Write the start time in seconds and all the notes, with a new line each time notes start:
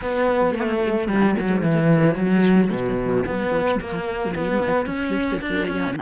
0.01 B3
0.54 A3
1.08 G3
1.38 F#3
1.61 E3
2.15 F#3
2.70 B2
3.26 B3
3.80 A#3
4.34 B3
4.86 C#4
5.41 D4
5.67 C#4